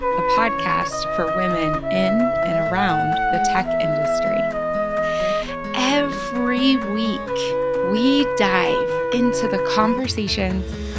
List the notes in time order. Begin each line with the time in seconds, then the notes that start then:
0.01 B4
0.44 C#5
0.90 D#5
1.82 E5
2.72 F#5
3.64 E5
4.52 D#5
5.46 C#5
7.27 B4